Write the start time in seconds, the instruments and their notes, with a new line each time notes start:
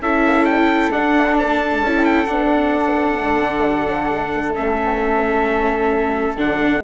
0.00 bassoon C#4, viola E4, flute A4, trumpet E5
0.45 trumpet G5
0.90 bassoon D4, viola D4, trumpet F#5
1.38 trumpet A5
1.80 bassoon C#4
1.87 viola E4
2.04 trumpet G5
2.26 viola D4, bassoon D4, trumpet F#5
3.20 bassoon D3
4.54 bassoon A3, viola C#4, trumpet E5
6.36 bassoon D3, viola D4, trumpet F#5